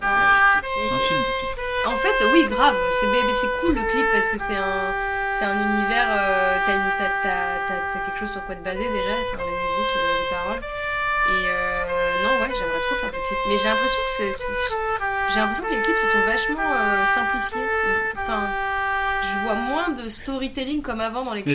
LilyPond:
\new Staff \with { instrumentName = "oboe" } { \time 4/4 \tempo 4 = 96 g'4 c''4. b'8 c''4 | b'2 a'4 g'4~ | g'1~ | g'2 b'4 c''4~ |
c''4 d''2 c''4 | b'4 c''2 b'8 a'8 | g'4 a'4. g'4. | a'4 g'2. | }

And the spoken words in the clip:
euh, ouais, toxique. C'est un film petit. En fait, oui, grave. C'est cool le clip parce que c'est un, c'est un univers. t'as une, quelque chose sur quoi te baser déjà. Enfin, la musique, les paroles. Et non, ouais, j'aimerais trop faire du clip. Mais j'ai l'impression que c'est- j'ai l'impression que les clips se sont vachement euh, simplifiés. Enfin, je vois moins de storytelling comme avant dans les Mais clips.